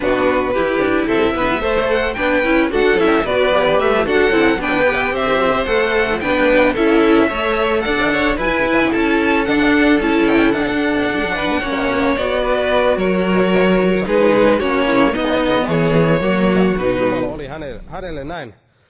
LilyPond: <<
  \new Staff \with { instrumentName = "violin" } { \time 4/4 \tempo 4 = 111 b'2 e''4. fis''8 | g''4 fis''8 e''8 d''4 e''8 fis''8~ | fis''8 g''4 e''4 fis''4 g''8~ | g''8 e''2 fis''4 gis''8~ |
gis''8 a''4 fis''4 a''8 g''8 fis''8~ | fis''2~ fis''8 d''4. | cis''2 b'4 cis''4 | dis''4 cis''2 b'4 | }
  \new Staff \with { instrumentName = "violin" } { \time 4/4 fis'4 g'4 a'8 b'8 c''4 | b'4 a'4 b'4. a'8~ | a'8 b'4 c''2 b'8~ | b'8 a'4 cis''4 d''8 cis''8 b'8~ |
b'8 a'2.~ a'8~ | a'4 b'8 cis''4. b'4 | ais'2 gis'4 fis'8 e'8 | dis'4 gis'4 fis'2 | }
  \new Staff \with { instrumentName = "viola" } { \time 4/4 d'4 e'2 a'4 | d'8 e'8 fis'8 e'8 fis'8 g'4 fis'8 | e'8 d'8 g'4. a'4 d'8~ | d'8 e'4 a'2 e'8~ |
e'4. d'4 e'4 d'8~ | d'4. cis'4 fis'4.~ | fis'2 dis'4 cis'4 | b2 ais4 dis'4 | }
  \new Staff \with { instrumentName = "cello" } { \time 4/4 b4 e'8 d'8 c'8 b8 a4 | b8 cis'8 d'8 cis'8 b4 a8 d'8 | c'8 b4 c'4 a4 b8~ | b8 cis'4 a4 d'4 e'8~ |
e'8 cis'4 d'4 cis'4 d'8~ | d'4. ais4 b4. | fis2 gis4 ais4 | b4 e4 fis4 b,4 | }
>>